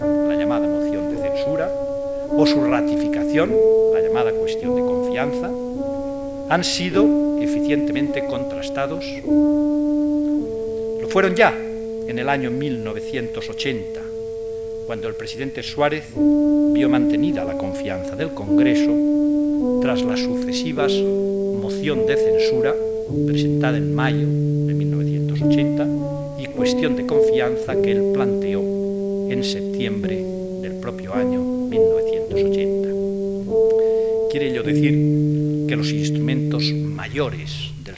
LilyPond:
\new Staff \with { instrumentName = "tuba" } { \time 4/4 \tempo 4 = 52 d'4 cis'4 d'4 a4 | b4 cis'4 d'4 cis'4 | d'4 a2.~ | a2 d'4 cis'4 |
d'4 b4 g4 a4 | d2 d'8 cis'8 b8 a8 | g2 fis4 b8 a8 | g4 a4 d2 | }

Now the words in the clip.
la llamada moción de censura, o su ratificación, la llamada cuestión de confianza, han sido eficientemente contrastados. Lo fueron ya en el año 1980, cuando el presidente Suárez vio mantenida la confianza del Congreso tras las sucesivas moción de censura presentada en mayo de 1980 y cuestión de confianza que él planteó en septiembre del propio año 1980. Quiere ello decir que los instrumentos mayores del